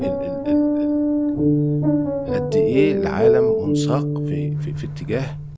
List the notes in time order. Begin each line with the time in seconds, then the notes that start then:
0.00 C#4
0.44 D4
1.36 D3
1.82 D4
2.04 C#4
2.27 B3
2.50 A3
2.71 G3
3.18 A3
3.62 D3